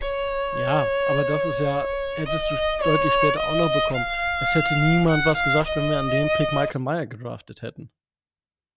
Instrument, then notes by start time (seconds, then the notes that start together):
violin
0.01 C#5
2.25 D#5
2.81 C#5
3.36 D#5
3.94 F5
5.08 F#5
5.33 F5
5.65 D#5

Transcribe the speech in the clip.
Ja, aber das ist ja, hättest du deutlich später auch noch bekommen. Es hätte niemand was gesagt, wenn wir an dem Pick Michael Meyer gedraftet hätten.